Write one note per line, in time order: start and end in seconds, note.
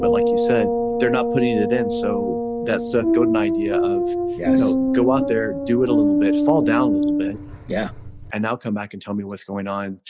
0.00 3.01 A#3
3.01 3.70 E4
3.70 4.42 F4
4.44 5.16 C4
5.17 5.86 C#4
5.86 7.29 D4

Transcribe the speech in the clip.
But like you said, they're not putting it in. So that Seth Godin idea of, yes. you know, go out there, do it a little bit, fall down a little bit. Yeah and now come back and tell me what's going on.